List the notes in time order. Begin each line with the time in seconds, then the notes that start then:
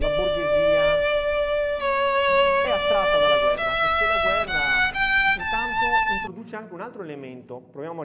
0.01 D5
1.80 C#5
2.67 D5
3.57 E5
4.47 F#5
4.94 G5
5.39 A5